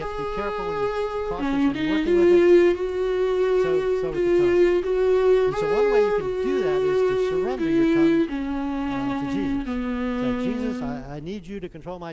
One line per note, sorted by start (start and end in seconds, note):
0.00 1.38 G#4
1.38 1.73 C#4
1.74 2.05 D#4
2.05 2.74 F4
2.74 4.12 F#4
4.13 4.82 F4
4.83 5.52 F#4
5.52 6.20 G#4
6.20 7.58 F#4
7.58 8.27 E4
8.28 9.65 C#4
9.65 11.03 B3